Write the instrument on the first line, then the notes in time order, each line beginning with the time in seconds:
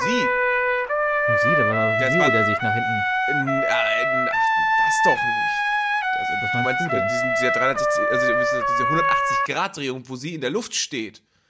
trumpet
0.00 B4
0.88 D5
1.73 E5
2.59 F#5
3.46 E5
4.32 A5
5.16 G#5
6.02 F#5
6.88 E5
7.75 D5
8.60 C#5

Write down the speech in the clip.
sie. Um sie, da war es Neo, der sich nach hinten. In, äh, ach, das doch nicht. Also, Was du meinst meinst, du? Diesen, dieser 360, also diese 180-Grad-Drehung, wo sie in der Luft steht.